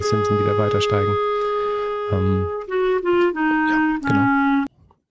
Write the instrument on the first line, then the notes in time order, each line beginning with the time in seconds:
clarinet
0.00 G#4
2.67 F#4
3.02 F4
3.32 D#4
4.00 C#4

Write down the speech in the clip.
Zinsen wieder weiter steigen. Ähm, ja, genau.